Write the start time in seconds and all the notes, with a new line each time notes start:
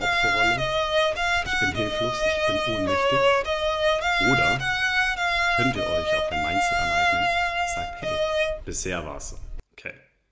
0.00 F5
0.57 D#5
1.16 F5
1.45 F#5
1.74 D#5
2.86 C#5
3.45 D#5
4.01 F5
4.59 F#5
5.16 F5
5.75 D#5
6.30 F5
8.01 D#5